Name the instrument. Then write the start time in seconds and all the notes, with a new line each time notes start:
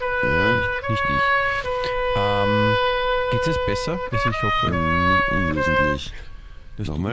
oboe
0.00 B4
0.82 C#5
1.64 B4
4.11 C#5
4.31 D#5
4.71 C#5
5.55 C5